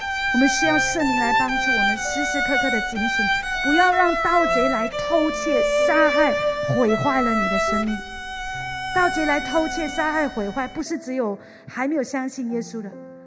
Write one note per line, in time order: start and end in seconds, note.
0.00 0.98 G5
0.99 1.48 A5
1.48 1.96 G5
1.96 2.95 F#5
2.95 3.42 G5
3.42 3.91 F#5
3.91 4.90 E5
4.91 6.88 D5
6.88 7.86 E5
7.86 10.82 F#5